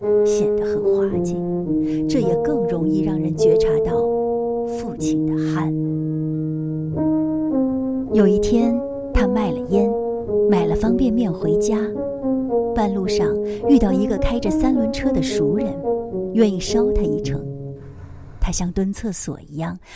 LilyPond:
\new Staff \with { instrumentName = "tuba" } { \time 4/4 \tempo 4 = 108 gis4. g8 f4 dis4 | ais4 dis4 a4 ais4~ | ais4 dis2.~ | dis8 dis'4 c'4 gis4 cis'8~ |
cis'8 b4 ais4 gis4 fis8~ | fis8 gis4 cis'8 c'8 ais4 gis8~ | gis8 ais8 c'8 cis'8 dis'8 cis'8 c'8 gis8 | cis'8 ais8 fis4 gis4 cis4 | }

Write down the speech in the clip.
显得很滑稽，这也更容易让人觉察到父亲的憨。有一天，他卖了烟，买了方便面回家，半路上遇到一个开着三轮车的熟人，愿意捎他一程。他像蹲厕所一样